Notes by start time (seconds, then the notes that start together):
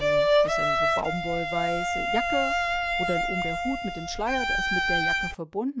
0.00 D5
0.47 E5
1.04 F5
4.25 G5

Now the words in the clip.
ein, das ist ja so Baumwollweiße Jacke, wo dann oben der Hut mit dem Schleier, der ist mit der Jacke verbunden